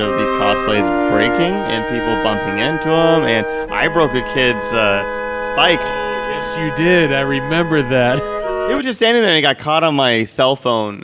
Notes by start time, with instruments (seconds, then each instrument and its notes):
0.00 bassoon C4, clarinet G4, oboe C5, flute D#5
0.72 bassoon D4, clarinet F4, oboe A#4, flute F5
1.46 clarinet D#4, bassoon D#4, flute G5
2.96 bassoon D#3
3.66 bassoon G#3, oboe B4, flute G#5
8.06 clarinet G#4, flute D#5
8.42 clarinet F#4, oboe A#4